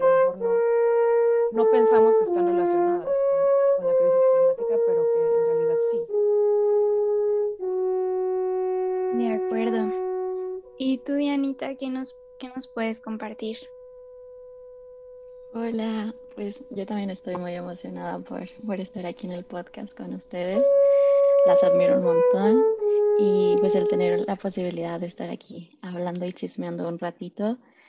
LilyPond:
\new Staff \with { instrumentName = "horn" } { \time 4/4 \tempo 4 = 79 c''8 ais'4. a'4 f'4 | cis''4 c''4 ais'2 | gis'2 fis'2~ | fis'2 b'2~ |
b'1~ | b'1~ | b'2. cis''4~ | cis''4 b'8 a'8 gis'2 | }